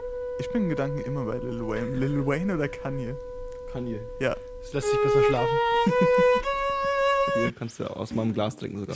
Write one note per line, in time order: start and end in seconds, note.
0.00 4.82 B4
4.82 5.35 G#4
5.36 5.89 A#4
5.89 6.42 B4
6.43 7.50 C#5